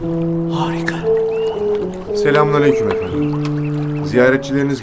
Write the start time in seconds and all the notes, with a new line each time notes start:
0.00 E3
1.02 A3
1.53 G#3
1.80 F#3
2.06 G#3
2.57 A3
3.10 D3
4.12 C#4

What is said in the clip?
Harika. Selamünaleyküm efendim. Ziyaretçileriniz